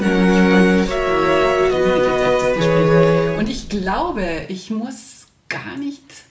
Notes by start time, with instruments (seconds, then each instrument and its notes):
0.00 cello F#3, viola C#4, violin A#4 F#5
0.86 cello A#3, viola F#4, violin C#5 E5
1.70 cello B3, violin B4 D#5
2.56 cello E3, viola G#4, violin C#5